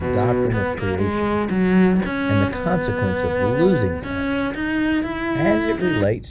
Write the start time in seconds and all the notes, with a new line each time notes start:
0.00 B2
0.52 B3
0.78 A#3
0.98 G#3
1.50 F#3
2.05 C#4
2.51 B3
4.03 C#4
4.54 D#4
5.03 E4
5.81 D#4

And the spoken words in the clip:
doctrine of creation, and the consequence of losing that as it relates